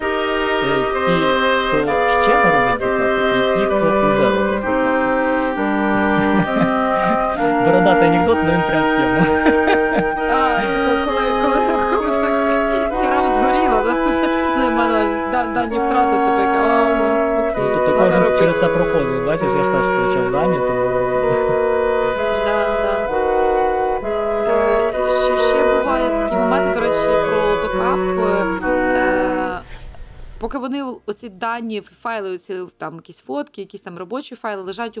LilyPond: <<
  \new Staff \with { instrumentName = "flute" } { \time 4/4 \tempo 4 = 65 dis''2 f''4 dis''4 | d''8 c''4. ais'4 dis''4 | f''4 g''2. | gis''4 e''4 fis''4 gis''4~ |
gis''4 fis''4 e''4 dis''4 | cis''2 dis''2 | e''4 fis''4 e''4 dis''4 | e''4 dis''8 cis''4. b'4 | }
  \new Staff \with { instrumentName = "oboe" } { \time 4/4 ais'4 c''4 d''4 c''4 | b'4 g'2. | ais'2. dis''4~ | dis''4 cis''4 b'2~ |
b'4 cis''2 b'4~ | b'4 ais'4 b'2~ | b'2~ b'8 cis''8 b'4~ | b'8 ais'8 b'4. ais'8 fis'4 | }
  \new Staff \with { instrumentName = "clarinet" } { \time 4/4 g'2 gis'4 g'4~ | g'4 dis'4 d'4 c'4 | d'4 dis'2 ais'4 | gis'2 fis'4 e'4~ |
e'4 cis'2 fis'4 | gis'4 fis'2. | gis'4 fis'4 gis'4 fis'4 | e'8 fis'8 gis'4 fis'8. e'16 dis'4 | }
  \new Staff \with { instrumentName = "bassoon" } { \time 4/4 dis'4 c'4 b4 c'4 | g4 c'4 g4 c'4 | ais4 dis'4 dis4 dis'8 cis'8 | c'4 cis'4 dis'4 e'4~ |
e'4 ais2 b4 | e4 fis4 b4 ais4 | gis4 dis4 gis8 ais8 b8 ais8 | gis8 fis8 e4 fis4 b,4 | }
>>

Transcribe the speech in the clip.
Е, Ті, хто ще не роблять бекапи, і ті, хто вже роблять бекапи. Бородатий анекдот, але він прям в тему. А, це коли, коли, коли, все херам згоріло, да? Ну, я маю на увазі, дані втратити, таке, а, окей, Ну, тобто кожен робити. через це проходить. Бачиш, я ж теж втрачав дані, тому. Да, да. Е, ще, ще буває такі моменти, до речі, про бекап. Е, поки вони оці дані, файли, оці, там якісь фотки, якісь там робочі файли лежать у